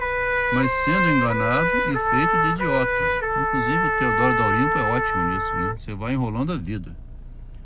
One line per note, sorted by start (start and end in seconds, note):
0.00 0.64 B4
0.64 1.27 C5
1.29 1.93 B4
1.94 2.57 A4
2.59 3.21 B4
3.21 5.77 A4